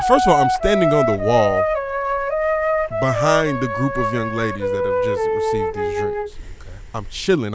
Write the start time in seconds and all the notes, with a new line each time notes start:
0.00 F#5
0.59 E5
1.17 D#5
1.74 C#5
2.30 D#5
2.90 E5
3.14 D5
3.44 C#5
4.59 B4
5.16 A4
5.73 G#4